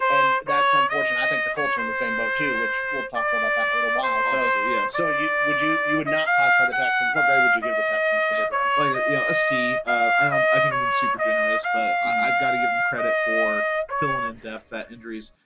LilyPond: \new Staff \with { instrumentName = "trumpet" } { \time 4/4 \tempo 4 = 134 c''4 cis''4 dis''4. cis''8 | c''2. d''4~ | d''4 c''2 d''4~ | d''4. dis''8 f''4 fis''4 |
f''4 dis''2 cis''4 | dis''2 f''4 dis''4 | cis''4 dis''4 f''2~ | f''4 dis''2 cis''4 | }